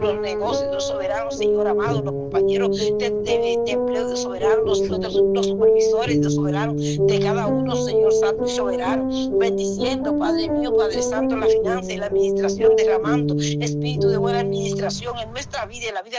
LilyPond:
\new Staff \with { instrumentName = "tuba" } { \time 4/4 \tempo 4 = 129 gis4 cis'2 gis4 | cis4 g4 gis4 ais4 | b4. a8 g8 fis8 g4 | a4 d2 g4 |
c'8 b8 a4 b4 c'4 | g4 c'8 d'8 e'8 d'8 a8 b8 | c'8 a8 fis4 g4 a4 | d2 g2 | }